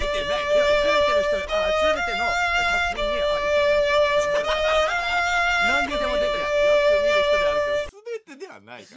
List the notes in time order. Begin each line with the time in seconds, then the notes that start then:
0.00 D5
1.48 D#5
1.95 F5
2.96 D5
4.43 D#5
4.88 F5
5.89 D5